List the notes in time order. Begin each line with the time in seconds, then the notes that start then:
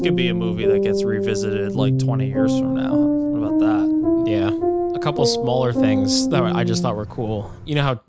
0.00 F3
0.61 G3
1.74 C3
2.34 C4
2.89 D4
3.45 D#4
4.03 E4
4.61 F4
5.16 A#3
5.74 C4
6.31 F3